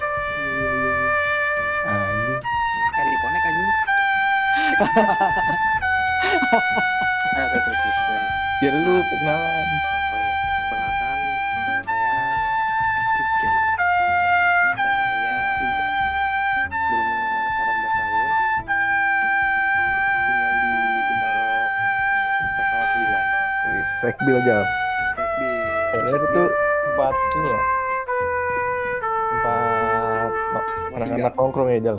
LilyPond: \new Staff \with { instrumentName = "trumpet" } { \time 4/4 \tempo 4 = 62 d''2~ d''8 ais''8 a''4 | g''4 a''4 fis''2 | g''1~ | g''16 a''2 f''4 g''8.~ |
g''4~ g''16 a''2 g''8.~ | g''1~ | g''4 fis''4 e''4 d''4 | c''4 b'4 a'2 | }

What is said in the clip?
Iya, iya, iya. anjing. Eh, reconnect anjing. Ayo, saya, saya, saya. Ya lu Ah. perkenalan. Oh iya, perkenalkan nama saya Efrijan. Yes. Saya Efrijan. berumur 18 tahun. Tinggal di Bintaro sektor 9. Wih, sekbil Jal. Sekbil. Bener itu tempat ini ya? Tempat no, anak-anak nongkrong ya Jal